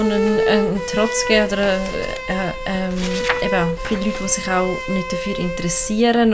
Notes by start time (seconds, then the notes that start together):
0.00 A4
0.75 B4
1.49 C5
3.01 B4
3.76 C5